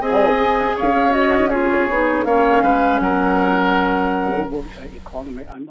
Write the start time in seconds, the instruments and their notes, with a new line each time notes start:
0.00 bassoon C4, clarinet G#4, oboe D#5, flute G#5
0.76 bassoon C#4, oboe C#5, flute F5
1.10 clarinet F#4, flute D#5
1.49 clarinet F4, oboe G#4, flute C#5
1.89 bassoon B3, clarinet D#4
2.24 bassoon A#3, clarinet C#4, oboe C#5, flute F5
2.63 bassoon G#3, oboe B4
2.99 bassoon F#3, oboe A#4, flute F#5